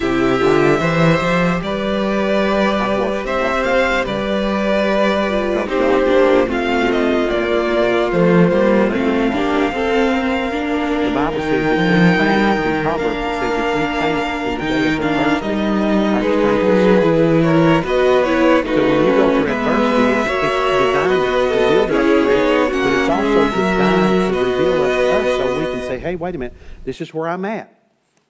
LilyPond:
<<
  \new Staff \with { instrumentName = "violin" } { \time 4/4 \tempo 4 = 74 e''2 d''2 | e''8 f''8 d''2 c''4 | f''8 dis''8 d''4 c''4 f''4~ | f''2 g''2 |
f''2 g''8 f''8 dis''4 | b'4. cis''8 dis''8 cis''8 b'4 | e''2 dis''4 cis''4 | fis''8 e''4. dis''2 | }
  \new Staff \with { instrumentName = "violin" } { \time 4/4 g'4 c''4 b'2 | c''4 b'2 g'4 | f'2.~ f'8 g'8 | a'8 ais'2.~ ais'8~ |
ais'1 | gis'4. ais'8 b'4 fis'4 | b'4 cis''4 b'8 a'8 gis'4 | fis'8 gis'8 ais'4 b'2 | }
  \new Staff \with { instrumentName = "viola" } { \time 4/4 e'8 f'8 g'2.~ | g'2~ g'8 f'8 dis'8 d'8 | c'4 ais4 a8 ais8 c'8 d'8 | c'4 d'4 dis'2 |
d'2 dis'8 d'8 dis'4~ | dis'4 e'4 fis'8 e'8 dis'8 cis'8 | b4 fis'2 e'8 dis'8 | cis'4 fis'2. | }
  \new Staff \with { instrumentName = "cello" } { \time 4/4 c8 d8 e8 f8 g2 | c'4 g2 c'8 ais8 | a4 ais4 f8 g8 a8 ais8 | c'4 ais4 dis8 f8 g8 dis8 |
ais2 dis4 g4 | gis8 fis8 e4 b4 a4 | gis4 ais4 b4 cis'8 b8 | ais8 gis8 fis4 b2 | }
>>